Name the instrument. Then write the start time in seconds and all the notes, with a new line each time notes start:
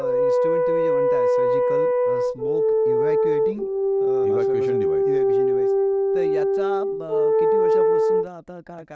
horn
0.00 B4
2.38 A4
3.57 G4
7.08 A4